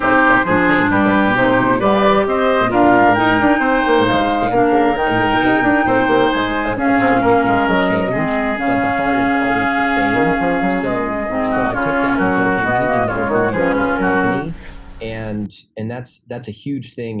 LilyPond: <<
  \new Staff \with { instrumentName = "flute" } { \time 4/4 \tempo 4 = 133 c''2 b'4 c''4 | d''4 dis''4 f''4 g''4~ | g''4 f''2 g''4~ | g''2 gis''4 f''4~ |
f''4 dis''2 f''4~ | f''1 | dis''2 cis''4 ais'4 | dis''4 cis''4 b'4 ais'4 | }
  \new Staff \with { instrumentName = "oboe" } { \time 4/4 g'4 gis'4 g'2 | b'4 c''4 ais'2 | c''2 ais'2~ | ais'4 c''2 gis'4 |
ais'2 gis'2~ | gis'1~ | gis'4. fis'8 f'4 fis'4~ | fis'4 f'8 fis'8 gis'8 f'8 fis'4 | }
  \new Staff \with { instrumentName = "clarinet" } { \time 4/4 dis'4 d'2 dis'4 | g'2 f'4 dis'4~ | dis'2 d'4 dis'4~ | dis'2. cis'4~ |
cis'2 c'4 cis'4~ | cis'1~ | cis'4 c'4 cis'2 | b8 ais8 gis4 cis'2 | }
  \new Staff \with { instrumentName = "bassoon" } { \time 4/4 c'4 f4 g4 c4 | g4 c'4 d'4 dis'8 d'8 | c'8 ais8 gis4 ais4 dis4 | dis'8 d'8 c'8 ais8 gis4 cis'8 c'8 |
ais8 gis8 fis4 gis4 cis4~ | cis2~ cis8 dis8 f8 fis8 | gis4 gis,4 cis4 fis4 | b,4 cis8 dis8 f8 cis8 fis4 | }
>>